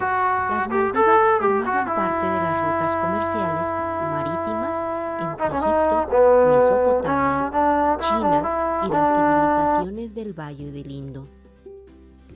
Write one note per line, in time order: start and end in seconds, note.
0.00 0.70 F#4
0.70 0.94 G4
0.94 1.41 A4
1.41 1.64 G4
1.65 1.86 F#4
1.86 5.38 E4
5.39 5.50 D#4
5.51 5.61 C#4
5.61 6.08 D#4
6.10 7.04 B3
7.05 7.52 C#4
7.52 7.99 D4
7.99 8.21 E4
8.21 8.43 D4
8.43 8.89 E4
8.92 9.85 D4